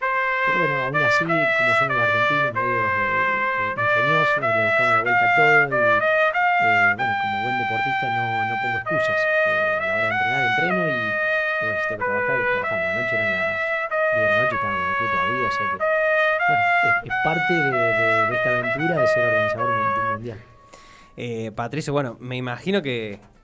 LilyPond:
\new Staff \with { instrumentName = "trumpet" } { \time 4/4 \tempo 4 = 95 c''4. d''8 e''4 d''4 | c''2 d''4 e''4 | f''4 d''8 dis''8 f''4 g''4~ | g''2 dis''4. e''8 |
fis''4 dis''2 b'4 | e''2 dis''4 cis''4~ | cis''4 dis''4 f''4 fis''4 | e''4 dis''8 e''16 fis''16 dis''4 cis''4 | }